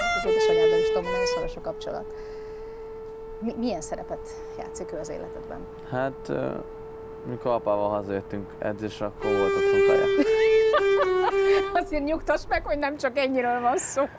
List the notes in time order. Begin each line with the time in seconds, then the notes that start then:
0.00 F5
0.25 A4
1.03 B4
1.53 A4
9.22 G4
10.24 A4
10.78 G4
11.03 F#4
11.31 G4